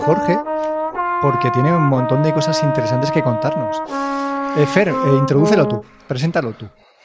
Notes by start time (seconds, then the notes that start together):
0.00 D4
0.44 D#4
0.95 F4
1.96 D#4
3.88 C#4
4.87 C4
5.33 G#3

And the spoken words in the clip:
Jorge, porque tiene un montón de cosas interesantes que contarnos. Eh, Fer, eh, introdúcelo tú, preséntalo tú.